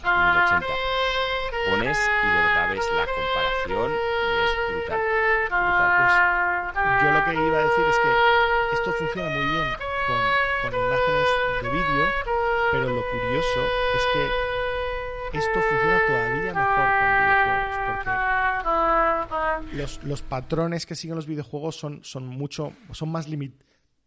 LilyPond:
\new Staff \with { instrumentName = "oboe" } { \time 4/4 \tempo 4 = 98 f'4 c''4. ais'8 gis'4~ | gis'8 ais'8 c''4 ais'2 | a'4 f'2 g'4 | ais'2. dis''4 |
cis''4. b'4. cis''4 | ais'4 b'2.~ | b'4 a'2 g'4~ | g'4. fis'4 e'4 dis'8 | }